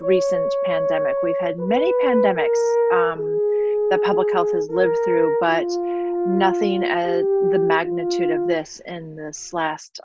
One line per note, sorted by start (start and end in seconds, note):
0.00 1.56 C#5
1.58 2.35 B4
2.35 3.13 A#4
3.15 4.68 G#4
4.68 5.46 A#4
5.47 7.03 F4
7.03 7.81 G4
7.82 8.60 F4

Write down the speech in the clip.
recent pandemic. We've had many pandemics um, that public health has lived through, but nothing at the magnitude of this in this last